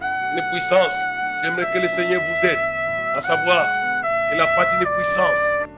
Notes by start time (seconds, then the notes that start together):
0.00 F#5
1.60 E5
3.23 F#5
4.02 E5
4.84 D5